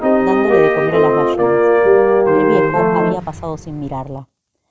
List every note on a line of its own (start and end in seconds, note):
0.00 0.46 C4
0.00 0.45 D#4
0.00 0.92 G4
0.00 1.37 D#5
0.46 0.91 A#3
0.46 0.92 G4
0.91 1.36 A3
0.91 1.37 C4
0.91 1.82 F4
1.36 1.82 A#3
1.36 2.72 A#3
1.36 2.25 D5
1.82 2.25 G3
1.82 2.73 G4
2.25 2.71 D#3
2.25 3.16 C5
2.72 3.17 F3
2.72 3.18 A3
2.72 2.95 F4
2.95 3.17 D#4